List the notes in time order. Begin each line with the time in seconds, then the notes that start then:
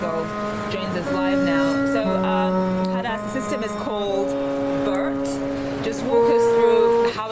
0.00 G#3
1.04 C#4
2.03 F#3
3.06 G#3
4.07 C#3
6.10 A#3